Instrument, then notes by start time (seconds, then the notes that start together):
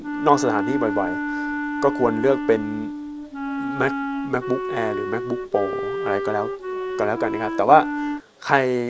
clarinet
0.00 D4
3.31 C#4
4.37 F#4
5.51 G4
6.59 F#4
7.11 E4
7.65 D4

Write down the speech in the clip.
นอกสถานที่บ่อยๆ ก็ควรเลือกเป็น Mac MacBook Air หรือ MacBook Pro อะไรก็แล้วก็แล้วกันนะครับ แต่ว่าใคร